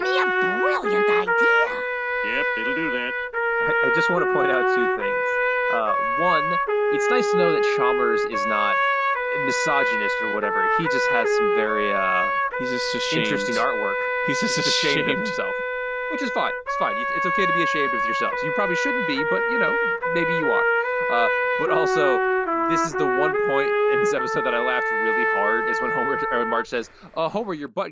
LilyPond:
\new Staff \with { instrumentName = "trumpet" } { \time 4/4 \tempo 4 = 72 fis'4 gis'8 ais'8 b'2 | ais'4 fis'4 b'4 cis''4 | gis'2 cis''4 b'4~ | b'8 a'8 b'8 gis'8 cis''4 b'4~ |
b'1 | cis''2 b'4 ais'4 | b'8 ais'8 b'4 fis'4 e'8 fis'8 | gis'4 a'2. | }